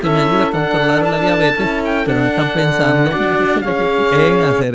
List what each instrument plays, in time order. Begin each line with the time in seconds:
0.00 cello C#4, horn E4, saxophone A4, oboe E5
0.52 cello D4, horn D4, oboe F#5
1.04 oboe A5
1.55 cello C#4, horn E4
1.85 oboe G5
2.06 cello D4, horn D4, oboe F#5
2.59 cello D3
3.10 cello D4, horn F#4, saxophone D5
3.61 cello C#4, horn G#4, saxophone C#5, oboe F5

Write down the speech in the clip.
que me ayude a controlar la diabetes, pero no están pensando en hacer ejercicio. En hacer